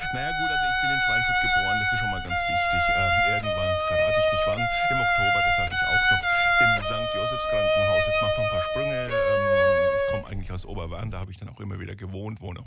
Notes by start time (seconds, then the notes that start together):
0.00 F#5
2.29 F5
3.43 D#5
4.56 F5
5.70 F#5
6.22 F5
6.81 D#5
9.09 C#5